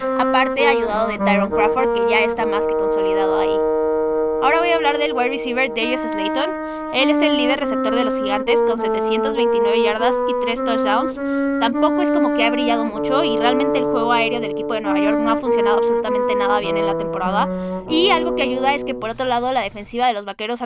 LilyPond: \new Staff \with { instrumentName = "bassoon" } { \time 4/4 \tempo 4 = 101 c'4 ais8 gis8 g8 dis8 ais4 | dis1~ | dis4.~ dis16 dis'2 d'16~ | d'8. c'4. ais8 a4 ais16~ |
ais8. b4 c'4 cis'4 d'16~ | d'4.~ d'16 d2~ d16~ | d4 d'4 ais4 b4 | e4 fis4 b,2 | }